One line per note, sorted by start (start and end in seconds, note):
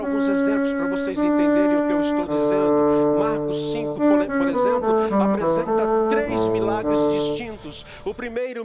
0.00 1.13 C#4
1.15 2.26 D4
2.26 3.96 D3
3.97 4.25 D4
4.27 4.52 C#4
4.52 4.80 B3
4.80 5.08 A3
5.09 5.37 G3
5.39 5.64 E3
5.64 6.21 A3
6.25 6.82 A2
6.82 7.38 D3